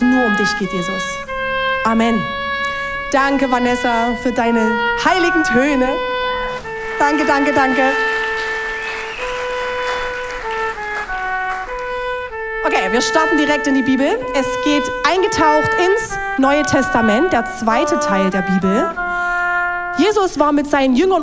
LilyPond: \new Staff \with { instrumentName = "oboe" } { \time 4/4 \tempo 4 = 95 gis'4 cis''4 c''4 cis''4~ | cis''4 b'2 ais'4 | fis'4 b'4. a'4.~ | a'2~ a'8 b'4.~ |
b'8 a'8 gis'8 fis'4 b'4 a'8~ | a'2~ a'8 b'4. | a'4. g'8 fis'2 | d'4 g'8 e'8 f'2 | }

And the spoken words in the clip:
nur um dich geht, Jesus. Amen. Danke, Vanessa, für deine heiligen Töne. Danke, danke, danke. Okay, wir starten direkt in die Bibel. Es geht eingetaucht ins Neue Testament, der zweite Teil der Bibel. Jesus war mit seinen Jüngern